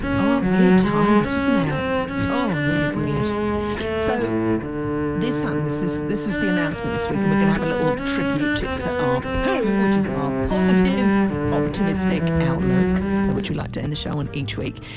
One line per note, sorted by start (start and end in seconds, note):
0.02 0.42 C#4
0.42 0.83 F#3
0.83 1.24 G#3
1.24 1.66 C#4
1.70 2.08 C4
2.08 2.50 C#4
2.52 2.93 D4
2.93 3.77 G#3
3.79 4.18 A3
4.18 4.60 A2
4.62 6.29 D3
6.29 6.71 D4
6.71 7.13 A#3
7.13 7.55 G3
7.57 7.98 B3
7.98 8.39 C#4
8.39 8.60 D4
8.64 8.80 C4
8.80 9.22 B3
9.23 9.62 C4
9.62 10.04 G3
10.07 10.49 C3
10.49 10.91 F#3
10.91 11.29 G3
11.29 11.71 D3
11.76 11.96 G3
11.96 12.17 F#3
12.18 12.58 E3
12.58 13.00 F#3
13.00 13.42 G3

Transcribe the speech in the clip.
Oh, weird times, wasn't it? Oh, really weird. So this happened. This is this was the announcement this week, and we're going to have a little tribute to our poo, which is our positive, optimistic outlook, which we like to end the show on each week.